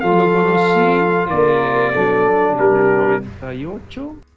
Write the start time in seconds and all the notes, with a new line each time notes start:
0.00 F3 F4 A4 F5
1.29 A#3 A#4 D5
1.91 F#3 D4 A4
2.58 G3 G4 A#4